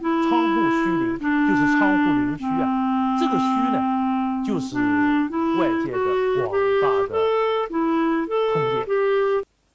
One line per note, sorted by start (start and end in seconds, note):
0.00 1.18 E4
1.20 2.37 D4
2.39 4.71 C4
4.71 5.29 D4
5.29 5.88 E4
5.89 6.48 F#4
6.49 7.08 G4
7.10 7.68 A4
7.70 8.27 E4
8.27 8.86 A4
8.86 9.43 G4